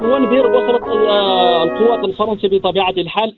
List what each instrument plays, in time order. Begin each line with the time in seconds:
0.00 tuba C#4, trombone E4, horn G#4, trumpet C#5
0.38 tuba G#3, trombone D#4, trumpet B4
0.84 tuba A#3, trombone C#4, horn F#4, trumpet C#5
1.24 tuba B3, trombone B3, trumpet D#5
1.67 trombone C#4